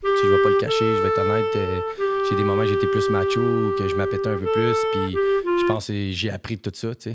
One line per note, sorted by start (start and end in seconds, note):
0.02 0.64 G4
0.64 1.96 A4
1.97 4.42 G4
4.42 5.08 A4
5.12 5.43 G4
5.43 5.76 F4